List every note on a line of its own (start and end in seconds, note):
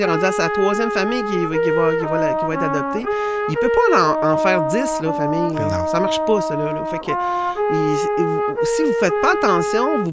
0.01 1.52 G#4
1.52 2.03 A#4
2.03 2.51 D#4
2.51 3.02 C#4
3.03 3.53 G#4
3.54 4.04 A#4
4.04 5.04 D#4
5.04 5.53 D4
5.53 7.04 D#4
7.07 7.55 F4
7.55 8.56 G#4
8.56 9.06 A#4
9.07 10.07 G#4